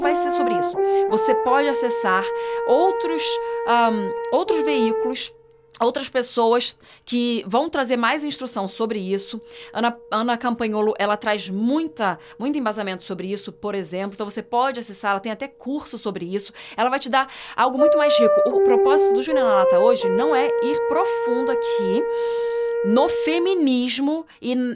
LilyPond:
\new Staff \with { instrumentName = "horn" } { \time 4/4 \tempo 4 = 81 f'4 g'8 a'8 ais'2~ | ais'2 a'4 ais'4~ | ais'1~ | ais'1~ |
ais'1~ | ais'1 | d''4 g'4 c''4 ais'4~ | ais'1 | }